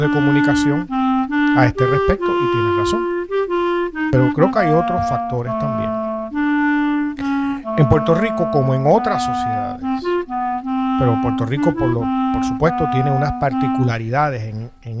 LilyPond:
\new Staff \with { instrumentName = "clarinet" } { \time 4/4 \tempo 4 = 138 d'2 c'4 d'4 | g'4 f'2~ f'8 g'8 | f'4 dis'8 d'8 c'8 ais4.~ | ais8 a2 d'4.~ |
d'8 cis'4 a2~ a8~ | a8 b2 c'8 f'8 b8~ | b8 c'2 d'8 e'8 c'8~ | c'4 b2 c'4 | }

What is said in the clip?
de comunicación a este respecto, y tienes razón. Pero creo que hay otros factores también. En Puerto Rico, como en otras sociedades, pero Puerto Rico, por, lo, por supuesto, tiene unas particularidades en,